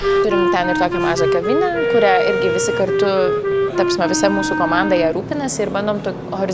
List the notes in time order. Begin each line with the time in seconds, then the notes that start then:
0.01 G4
0.28 F4
0.58 D#4
0.88 F4
1.14 G4
1.40 G#4
1.73 A#4
2.85 G4
3.13 G#4
3.41 G4
3.71 F4
3.98 D#4